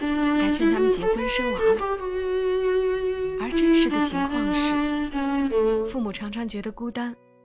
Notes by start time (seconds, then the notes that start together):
0.00 D4
0.60 E4
0.74 F#4
1.02 A4
1.18 B4
1.58 A4
1.79 G4
1.98 F#4
3.51 E4
3.90 D4
4.11 C#4
4.30 D4
5.12 C#4
5.50 A3